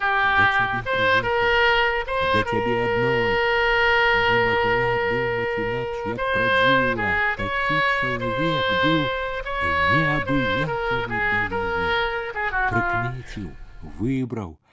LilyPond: \new Staff \with { instrumentName = "oboe" } { \time 4/4 \tempo 4 = 146 g'2 c''4 ais'4~ | ais'4 c''4 ais'2~ | ais'1~ | ais'2. c''4~ |
c''4 gis'4 cis''2 | c''2. cis''4~ | cis''4 c''4 ais'4 gis'4 | ais'2 gis'8 fis'8 f'4 | }